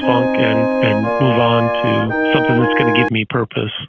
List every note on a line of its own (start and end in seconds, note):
0.00 1.03 C4
0.00 1.02 D#4
0.00 1.03 C5
0.00 2.07 G#5
1.02 2.06 A#3
1.02 2.06 F4
1.02 2.07 D5
2.08 3.08 D#4
2.08 2.57 D#4
2.08 3.08 A#4
2.08 2.60 G5
2.57 3.08 F4
2.57 3.08 G#5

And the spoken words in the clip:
funk and, and move on to something that's going to give me purpose?